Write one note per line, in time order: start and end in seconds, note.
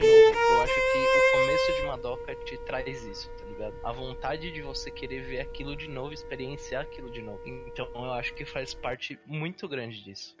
0.01 0.32 A4
0.33 0.65 A#4
0.66 1.91 C5
1.91 8.93 A#4